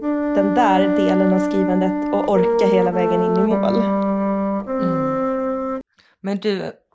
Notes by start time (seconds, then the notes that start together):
0.00 D4
2.32 A#3
2.91 A3
3.48 G3
4.65 C4